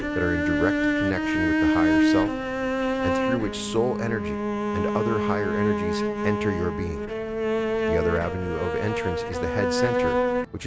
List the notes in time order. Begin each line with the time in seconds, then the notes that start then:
0.00 D4
1.13 D#4
2.26 C4
3.42 G#3
7.08 A3
8.22 A#3
9.32 B3